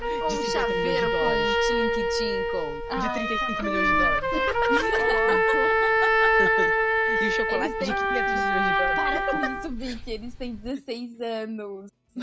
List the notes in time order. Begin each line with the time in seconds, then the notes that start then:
0.00 A#4
3.02 D#5
3.63 D5
4.21 C5
4.53 A#4
4.80 A4
7.88 G4